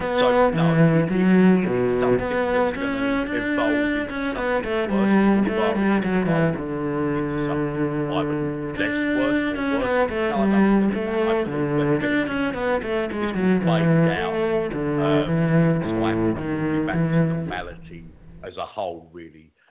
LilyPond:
\new Staff \with { instrumentName = "cello" } { \time 4/4 \tempo 4 = 110 b4 e4 fis4 b,4 | b4 cis'4 d'4. cis'8 | b8 a8 g4 a8 g8 fis8 e8 | d1 |
d'4. cis'8 b8 a8 g4 | a4 d4 d'8 cis'8 b8 a8 | gis8 fis8 e4 a4 d4 | e4 a,4 dis4 e4 | }